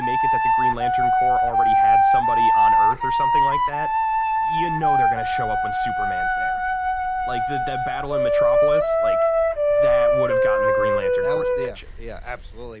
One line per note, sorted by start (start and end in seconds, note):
0.00 0.73 A5
0.77 1.50 F#5
1.50 2.21 G5
2.21 2.94 A5
2.99 3.51 A#5
3.51 3.69 B5
3.71 4.80 A5
4.81 5.14 G5
5.14 8.07 F#5
8.09 8.80 D5
8.80 9.54 E5
9.55 10.28 D5
10.28 11.00 C5
11.00 11.73 B4